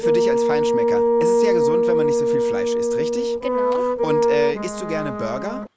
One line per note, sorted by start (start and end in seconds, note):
0.00 3.40 A#3
3.40 3.96 B3
3.97 4.53 A#3
4.53 5.66 G#3